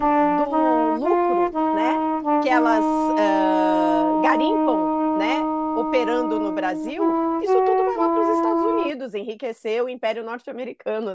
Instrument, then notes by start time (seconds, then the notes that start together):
saxophone
0.00 D4
0.49 D#4
1.00 F4
1.50 D#4
2.22 D4
2.46 D#4
6.94 E4
7.43 F#4
7.92 E4